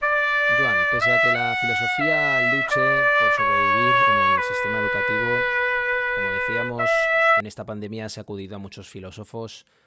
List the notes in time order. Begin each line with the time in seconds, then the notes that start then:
0.01 D5
1.01 E5
1.35 F#5
2.00 E5
2.70 D5
3.37 C#5
4.37 B4
6.78 E5